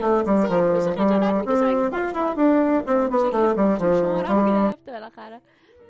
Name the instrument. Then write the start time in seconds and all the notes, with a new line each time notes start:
bassoon
0.00 A3
0.25 G3
0.49 F3
0.96 G3
1.45 C4
1.91 F4
2.13 E4
2.36 D4
2.86 C4
3.09 B3
3.31 A3
3.56 G3
3.79 F3
4.27 G3